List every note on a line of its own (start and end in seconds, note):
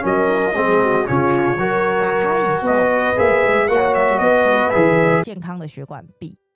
0.00 0.53 F#3
0.00 0.52 C#4
0.00 0.55 A#4
0.00 1.06 D#5
0.53 1.06 G#3
0.53 1.05 C4
0.53 0.81 G#4
0.81 1.07 F#4
1.05 1.57 C#3
1.05 1.57 C#4
1.05 1.59 F4
1.05 2.63 C#5
1.57 2.61 F#3
1.57 3.15 F#4
1.57 2.63 A#4
2.61 3.14 B3
2.61 3.69 B4
2.61 3.18 D#5
3.16 3.44 A#3
3.16 3.68 G#4
3.16 3.67 E5
3.45 3.68 G#3
3.67 4.19 A#3
3.67 4.72 F#4
3.67 4.19 C#5
3.67 3.93 F#5
3.94 4.18 E5
4.18 4.71 B3
4.18 5.23 B4
4.18 4.70 D#5
4.70 5.24 E3
4.70 5.24 G#4
4.70 5.22 E5